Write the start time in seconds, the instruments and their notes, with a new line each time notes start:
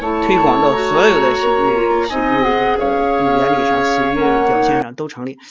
0.00 bassoon A3, clarinet E4, oboe C#5, flute A5
0.71 clarinet F#4, flute A#5
1.40 bassoon A#3
1.73 clarinet F4
2.08 bassoon C4, clarinet D#4, oboe D#5, flute G#5
2.41 clarinet G#4, flute F#5
2.76 bassoon C#4, oboe C#5, flute F5
4.13 bassoon A#3, clarinet C#4, flute F#5
4.49 clarinet D#4